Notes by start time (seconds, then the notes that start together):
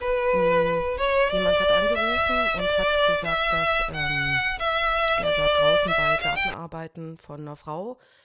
0.00 B4
0.97 C#5
1.30 D5
1.95 E5
2.58 D5
3.24 E5
3.93 F#5
4.59 E5
5.23 D5
5.87 E5
6.20 F5
6.35 G5